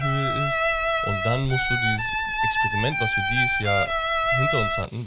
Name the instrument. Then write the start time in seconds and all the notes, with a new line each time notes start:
violin
0.00 E5
1.49 F#5
1.98 A5
2.91 G5
3.64 F5
3.87 E5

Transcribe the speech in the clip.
Höhe ist. Und dann musst du dieses Experiment, was wir dieses Jahr hinter uns hatten,